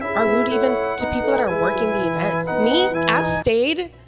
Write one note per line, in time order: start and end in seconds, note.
0.00 0.24 C#4
0.00 0.98 E4
0.00 0.51 G#4
0.00 0.49 E5
0.24 0.48 B3
0.48 0.97 A3
0.48 0.99 C#5
0.48 1.47 F#5
0.99 1.21 B3
0.99 1.47 D#4
0.99 3.42 B4
1.21 1.46 A3
1.47 1.72 G#3
1.47 2.45 E4
1.47 2.44 G#5
1.72 1.97 F#3
1.99 2.48 E3
2.45 2.90 B3
2.45 2.94 D#4
2.45 2.94 F#5
2.90 3.38 E3
2.90 3.18 E4
2.90 3.42 G#5
3.20 3.42 D#4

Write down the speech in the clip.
are rude even to people that are working the events. Me, I've stayed